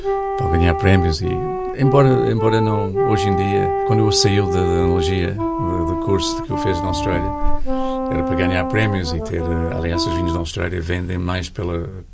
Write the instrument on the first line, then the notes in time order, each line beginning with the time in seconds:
saxophone
0.00 G4
1.18 F#4
1.76 G4
2.34 A4
2.90 G4
5.31 E4
6.45 D4
7.62 C4
9.01 B3
9.15 A3
9.33 B3
9.89 E4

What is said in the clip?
para ganhar prémios e embora embora não hoje em dia quando eu saí da, da analogia do, do, curso que eu fiz na Austrália era para ganhar prémios e ter eh, aliás os vinhos da Austrália vendem mais pela